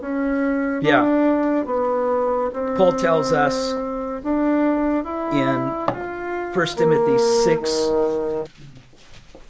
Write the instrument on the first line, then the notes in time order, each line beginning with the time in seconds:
bassoon
0.00 C#4
0.82 D4
1.66 B3
2.52 C4
4.23 D4
5.04 E4
5.93 F4
6.76 A#3
7.59 D#3